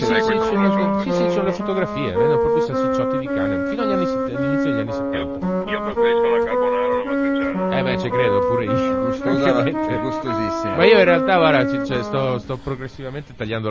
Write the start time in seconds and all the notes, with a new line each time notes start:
0.00 A3
0.53 G3
1.05 F3
1.57 G#3
2.14 A#3
2.71 C4
3.23 C#4
3.77 C4
4.32 C#4
4.85 C#3
5.40 F#3
5.65 G#3
5.95 A#3
6.48 B3
7.04 C#4
7.53 F#3
8.09 B3
8.65 C4
9.18 C#4
9.71 D#4
10.25 E4
10.79 A#3
11.04 C4
11.35 C#4
11.88 G#3